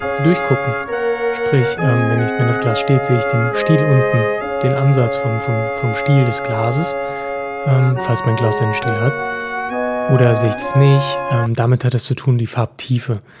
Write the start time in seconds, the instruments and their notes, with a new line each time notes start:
0.00 tuba C#4, trombone G#4, horn C#5, trumpet F5
0.86 tuba A#3, trombone A#4, trumpet F#5
1.77 tuba C4, trombone G#4, horn D#5, trumpet G#5
2.18 trumpet F#5
2.65 tuba C#4, trumpet F5
3.10 horn C#5
3.50 tuba G#3, horn C5, trumpet D#5
4.39 tuba C#4, horn C#5, trumpet F5
7.94 tuba F#3, trombone F#4, trumpet A#5
8.37 tuba G#3
8.82 tuba A#3, trumpet F#5
9.69 tuba B3, horn D#5, trumpet G#5
10.57 tuba C#4, trombone F4, horn C#5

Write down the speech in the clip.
durchgucken. Sprich, ähm, wenn, ich, wenn das Glas steht, sehe ich den Stiel unten, den Ansatz vom, vom, vom Stiel des Glases, ähm, falls mein Glas einen Stiel hat. Oder sehe ich das nicht? Ähm, damit hat es zu tun, die Farbtiefe.